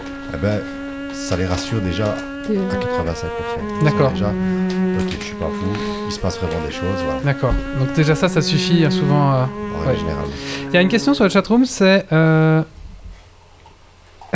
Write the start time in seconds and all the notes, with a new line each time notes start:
0.00 C#4
2.55 B3
3.08 A#3
3.59 G#3
4.09 F#3
5.14 G#3
6.18 A#3
6.72 C4
7.22 C#4
8.24 F#3
9.28 G#3
10.32 C#3